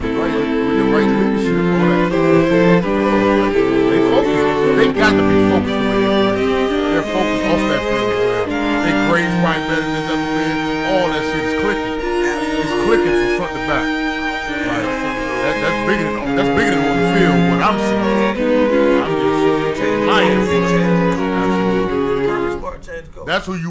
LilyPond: <<
  \new Staff \with { instrumentName = "violin" } { \time 4/4 \tempo 4 = 85 a'2~ a'8 b'8 c''4 | b'4 a'2 g'4 | d''4 dis''2. | f''4 g''2.~ |
g''4 ais''4. gis''8 g''4~ | g''4 gis''2 f''4~ | f''4 dis''8 cis''8 b'4 ais'4 | b'4 cis''8 b'8 ais'4 gis'4 | }
  \new Staff \with { instrumentName = "violin" } { \time 4/4 e'2 f'4 g'8 a'8 | g'2 fis'4 d'4 | g'2 c''2 | ais'1~ |
ais'1~ | ais'4 c''2 gis'4~ | gis'4 ais'4 dis'8 f'8 g'4 | gis'2 fis'4. f'8 | }
  \new Staff \with { instrumentName = "viola" } { \time 4/4 c'2~ c'8 d'8 e'4 | d'4 e'4 d'8 c'8 b4~ | b4 c'8 d'8 dis'4 gis'4 | d'4 dis'2.~ |
dis'4 f'8 dis'8 f'4 dis'4~ | dis'2. cis'4~ | cis'4 ais4 b8 cis'8 dis'4~ | dis'4 cis'2. | }
  \new Staff \with { instrumentName = "cello" } { \time 4/4 a4 g4 f4 e8 f8 | g4 c4 d4 g,4 | g4 c'8 ais8 gis8 g8 gis8 ais8 | gis8 g8 f8 dis2~ dis8 |
dis'4 d'2 dis'4~ | dis'8 d'8 c'8 ais8 gis4 cis8 dis8 | f4 g4 gis4 dis4 | gis8 fis8 f4 fis4 cis4 | }
>>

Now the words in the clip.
He the right with the right leadership, all that trouble and shit is out the door. Like they He wouldn't focus. getting in trouble. They got to be focused the way they're playing. Yeah. They're focused off that field as well. Mm-hmm. Their grades probably better than it's ever been. All that shit is clicking. Absolutely. It's clicking from front to back. I'll Like Absolutely. that, that's bigger than that's bigger than on the field. What I'm seeing. yeah. I'm just He changed my input. He changed the culture. Absolutely. Kirby Smart changed the culture. That's who you